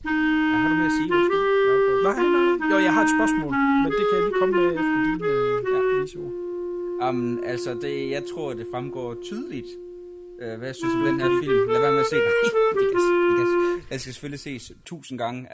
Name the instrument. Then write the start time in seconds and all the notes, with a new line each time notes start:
clarinet
0.04 D#4
1.09 F4
1.29 G4
2.16 F4
2.58 D#4
3.48 C#4
3.88 G#4
4.30 F#4
4.51 F4
4.73 D#4
5.19 G#4
5.62 F#4
6.05 F4
10.79 E4
11.20 F4
11.46 G4
11.66 A4
12.10 A#4
12.52 A4
12.74 G4
12.92 F4